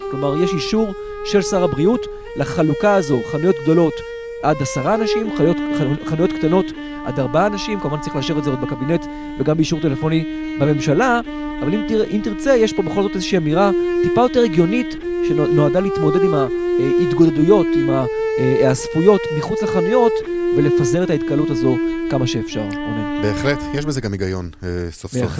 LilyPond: \new Staff \with { instrumentName = "viola" } { \time 4/4 \tempo 4 = 80 g'4 gis'2 ais'4~ | ais'2 c''8 gis'8 d'4 | dis'4 d'2.~ | d'4 dis'2 d'4 |
dis'2 f'4 dis'4 | f'4 g'4 f'4 e'4 | a'4 ais'4 a'4 f'4 | e'2 d'2 | }